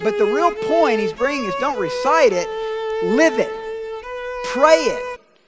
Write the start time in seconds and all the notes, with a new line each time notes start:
0.00 G#4
0.56 A4
1.17 C#5
1.73 B4
2.29 A4
4.02 B4